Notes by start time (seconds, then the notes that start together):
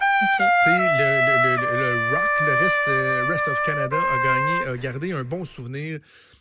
0.00 G5
0.39 F5
0.78 E5
1.57 D5
3.91 C5